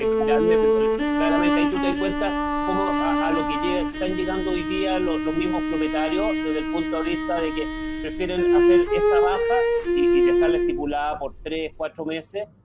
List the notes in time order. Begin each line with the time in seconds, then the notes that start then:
0.00 A3
0.99 D4
1.73 C#4
1.95 D4
3.93 D#4
8.37 F4
8.86 G#4
9.34 A#4
9.84 F4